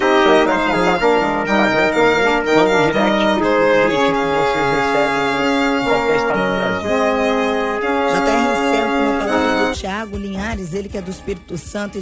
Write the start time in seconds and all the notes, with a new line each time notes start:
0.00 C4 D#4 G4 D#5
0.25 A#3
0.47 G#3 C5 F5
0.73 F3 G#4
0.99 A#3 D4 A#4
1.21 G#3
1.46 G3 D#4 G5
1.71 D#3
1.91 A#3 F5
2.22 D4
2.44 D#3 D#4 G5
2.65 D4 F5
2.92 G3 D#4 D#5
3.39 G#3 G#4 C5
3.88 C#3 C#4 C#5
4.14 F5
5.38 C#4
5.84 A#3 A#4
6.33 F#3 D#5
6.81 G#3 C4 G#4
7.81 C#4 F5
8.31 C#3
8.78 C#4
9.26 C4 D#4 F#5